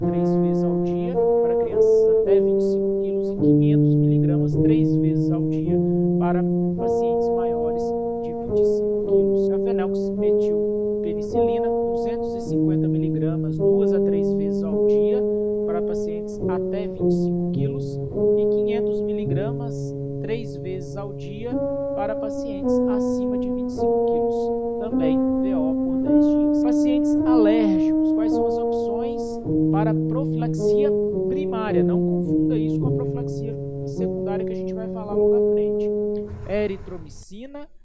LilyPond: \new Staff \with { instrumentName = "tuba" } { \time 4/4 \tempo 4 = 53 f4 ais8 a8 g4 d4 | dis4 f4 ais4. gis8 | g4 gis4 ais4 dis4 | g4 gis4. fis8 f8 cis8 |
gis4 cis2 cis'4 | b4 ais4 c'4 d'4 | dis'4 ais4 dis4 gis8 fis8 | f8 dis8 cis4 fis4 gis4 | }